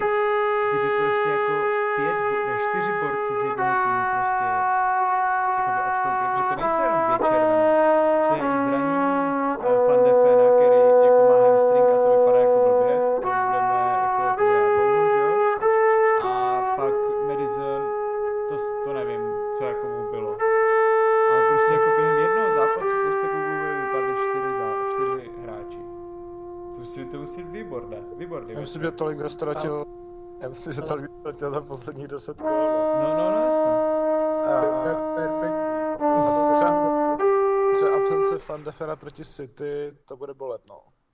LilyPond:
\new Staff \with { instrumentName = "trombone" } { \time 4/4 \tempo 4 = 50 gis'2. fis'4~ | fis'4. e'8 dis'4 cis'4 | b2. fis'4 | gis'4 a'8 fis'8 gis'2~ |
gis'4 a'2 g'4~ | g'4 f'2.~ | f'2. dis'4~ | dis'2 d'4 g'4 | }